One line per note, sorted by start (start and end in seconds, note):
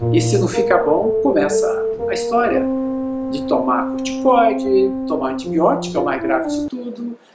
0.00 0.47 A#2
0.53 1.01 A#3
1.01 1.24 A3
1.24 1.48 G3
1.48 1.98 A3
1.98 2.48 A#3
2.49 5.44 C4
5.44 5.93 F3
5.95 6.19 F4
6.19 6.43 E4
6.43 6.68 D4